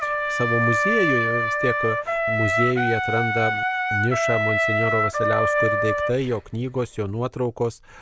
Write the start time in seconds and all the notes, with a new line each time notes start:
0.00 D5
2.05 E5
2.75 F#5
4.10 E5
5.13 D5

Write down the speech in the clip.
savo muziejų. Vis tiek muziejuje atranda nišą Monsignoro Vasiliausko ir daiktai, jo knygos, jo nuotraukos,